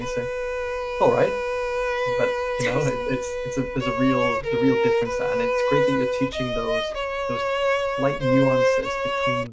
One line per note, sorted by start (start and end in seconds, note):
0.00 3.79 B4
3.80 4.43 C#5
4.43 5.05 A#4
5.05 6.31 B4
6.32 6.94 D#5
6.94 8.20 C#5
8.20 8.82 C5
8.82 9.45 C#5